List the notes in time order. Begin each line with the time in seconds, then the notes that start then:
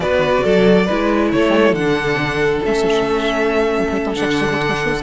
0.00 B3 F#4 B4 D5
0.43 F#3 A4
0.85 G#3 E4 B4
1.32 A3 A4 C#5
1.72 D3 F#5
1.78 D4
2.64 A3 C#4 E5
4.15 D3 D4 F#5